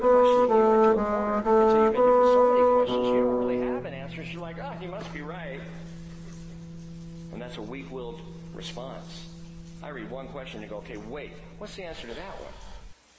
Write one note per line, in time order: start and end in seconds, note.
0.00 0.48 B3
0.48 0.95 A3
0.95 1.43 G#3
1.43 1.91 A3
1.94 2.86 B3
2.86 3.79 B2
3.79 11.89 E3